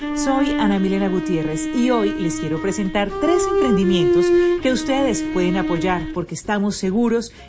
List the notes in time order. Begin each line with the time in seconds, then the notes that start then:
0.00 D4
0.75 D#4
3.08 G4
3.81 F4
4.60 D#4